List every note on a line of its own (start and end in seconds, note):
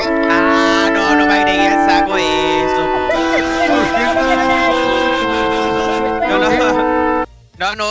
0.00 1.06 C#4
0.00 1.05 E4
0.00 2.07 A4
0.00 1.04 E5
1.04 1.55 D4
1.04 2.07 D4
1.04 1.55 F#5
1.55 2.06 E4
1.55 2.08 G5
2.07 3.11 D#4
2.07 3.11 F#4
2.07 4.14 B4
2.07 3.12 A5
3.11 6.21 E4
3.11 3.64 E4
3.11 5.20 G5
3.64 3.87 D4
3.87 4.13 E4
4.14 4.64 C4
4.14 6.21 C5
4.64 5.16 B3
5.19 6.22 A3
5.19 7.25 F#5
6.21 7.25 B3
6.21 7.25 D#4
6.21 6.74 B4
6.74 7.25 A4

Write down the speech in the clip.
Ah, no, no me agregué al saco eso, po. no no, no,